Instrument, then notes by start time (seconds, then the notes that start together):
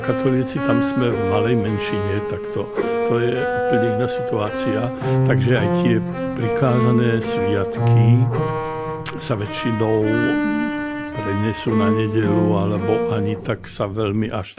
double bass
0.00 C4
0.55 C#4
1.13 A#3
1.66 G#3
2.81 A#3
3.34 B3
4.47 C4
5.01 C3
5.58 F3
6.12 C4
6.40 A#3
6.67 A3
7.23 A#3
7.77 A#2
8.36 D#3
9.46 D#4
10.03 D4
11.12 D#4
11.70 A3
12.23 F3
12.79 A#3